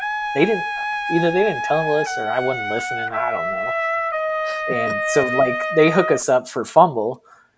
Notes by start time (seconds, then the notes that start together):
0.00 G#5
2.05 F#5
3.13 E5
4.11 D#5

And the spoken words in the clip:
they didn't either they didn't tell us or i wasn't listening i don't know and so like they hook us up for fumble